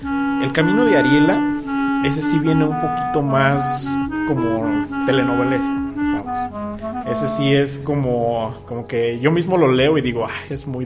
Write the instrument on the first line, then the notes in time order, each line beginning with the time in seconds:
clarinet
0.00 C#4
0.57 D4
1.63 C#4
2.18 D4
2.42 C#4
2.67 B3
3.25 A3
3.51 B3
3.82 C#4
4.08 D#4
4.33 E4
4.59 D4
4.88 C#4
5.93 D4
6.23 B3
6.49 G#3
6.80 A3
6.92 B3
7.02 A3